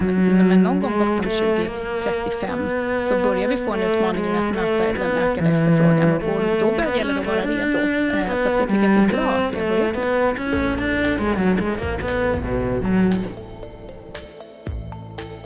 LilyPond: \new Staff \with { instrumentName = "cello" } { \time 4/4 \tempo 4 = 145 fis2 gis4 a4 | ais2 b2~ | b4 a4 gis4 a4 | b4 e2 a4~ |
a8 b8 cis'8 a8 d'2 | b4 g4 c'4 a4 | b4 cis'4 d'4 gis8 fis8 | gis8 ais8 b4 b,4 fis4 | }